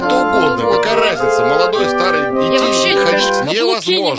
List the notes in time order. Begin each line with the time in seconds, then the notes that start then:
0.00 D4 F4 A4 F5
0.32 C4
0.56 A#3 A#4 D5
0.87 G4 D#5
1.13 A3 G#4 C5 F5
1.72 B3 G4 D5 G5
2.30 C4 C5 D#5
2.88 G3 B4 G5
3.17 F4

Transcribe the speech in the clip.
Да кто угодно, какая разница, молодой, старый, идти, Я вообще, ходить конечно, не невозможно.